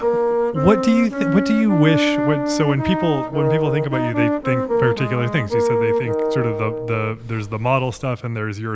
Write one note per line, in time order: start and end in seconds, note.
0.00 0.53 A#3
0.53 1.08 C4
1.10 1.65 C#4
1.67 2.76 D4
2.76 3.31 D#4
3.31 3.86 D#3
3.90 4.12 D#4
4.12 4.40 D4
4.43 4.68 C4
4.68 4.95 A#3
4.95 5.49 G#3
5.49 6.04 A#3
6.04 7.14 D#3